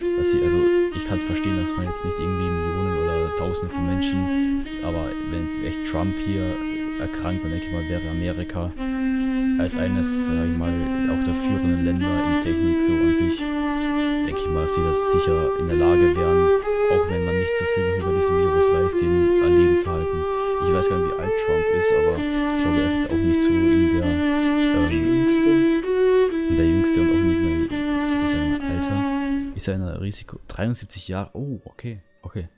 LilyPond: \new Staff \with { instrumentName = "viola" } { \time 4/4 \tempo 4 = 65 f'4 dis'4 gis'2 | cis'4 dis'2.~ | dis'4. c'4 b4 c'8~ | c'4 d'8 e'4 d'4 g'8~ |
g'4 f'8 g'8 gis'8 ais'4 g'8~ | g'8 f'4 g'4. a'4 | d'4 e'4 d'4 e'4 | fis'8 e'4. d'4 cis'4 | }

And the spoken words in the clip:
dass sie, also ich kann es verstehen, dass man jetzt nicht irgendwie Millionen oder Tausende von Menschen, aber wenn jetzt echt Trump hier erkrankt, dann denke ich mal, wäre Amerika als eines, sag ich mal, auch der führenden Länder in Technik so an sich, denke ich mal, dass sie das sicher in der Lage wären, auch wenn man nicht so viel noch über diesen Virus weiß, den am Leben zu halten. Ich weiß gar nicht, wie alt Trump ist, aber ich glaube, er ist jetzt auch nicht so in der, der ähm, Jüngste. der Jüngste und auch nicht in der, ich sag mal, Alter. Ist er in der Risiko, 73 Jahre, oh, okay, okay.